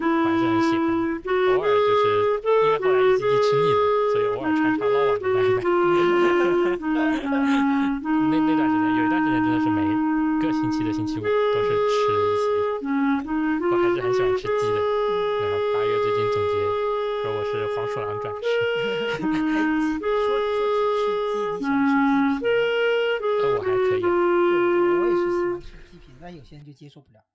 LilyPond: \new Staff \with { instrumentName = "clarinet" } { \time 4/4 \tempo 4 = 75 e'4. fis'8 gis'4 a'8 fis'8 | gis'4. dis'8 gis'8 fis'8 f'4~ | f'8 dis'8 cis'4 dis'2~ | dis'2 gis'2 |
cis'8 dis'8 f'8 fis'8 gis'2~ | gis'2. ais'4 | dis'4 gis'2 cis'4 | ais'4 gis'8 fis'8 f'2 | }